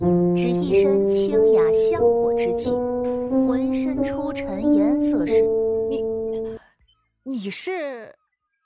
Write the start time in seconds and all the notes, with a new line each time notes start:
0.00 F3
0.68 G3
1.30 A3
1.98 A#3
2.65 B3
3.30 C4
3.97 C#4
4.62 D4
5.27 A3